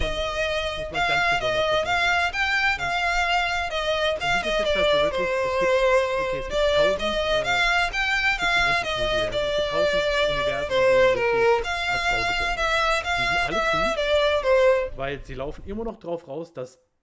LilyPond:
\new Staff \with { instrumentName = "violin" } { \time 4/4 \tempo 4 = 129 dis''2 f''4 dis''4 | f''4 g''4 f''2 | dis''4 f''8 dis''8 d''4 c''4~ | c''2 d''4 dis''4 |
f''4 g''4 f''4 dis''4 | d''2. c''4 | ais'4 f''2 e''4 | f''4 e''4 d''4 c''4 | }